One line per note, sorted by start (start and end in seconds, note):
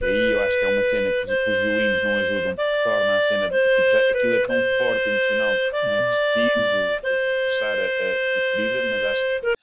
0.01 1.27 B4
1.27 2.54 C5
2.57 3.51 D5
3.51 4.14 C5
4.14 4.46 B4
4.48 5.72 C5
5.72 7.00 D5
7.03 9.42 C5
9.43 9.55 A#4